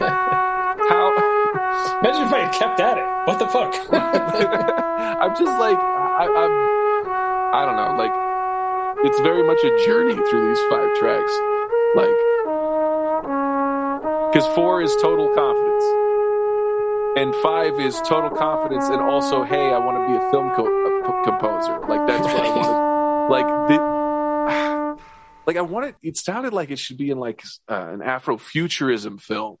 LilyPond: \new Staff \with { instrumentName = "trombone" } { \time 4/4 \tempo 4 = 77 fis'4 gis'4 fis'2~ | fis'4 e'2 fis'4 | gis'4 fis'2~ fis'8 gis'8 | ais'4 gis'2 ais'4 |
dis'4 cis'4 dis'4 gis'4~ | gis'2. e'8 dis'8 | cis'4 fis'4. g'8 fis'8 e'8 | d'1 | }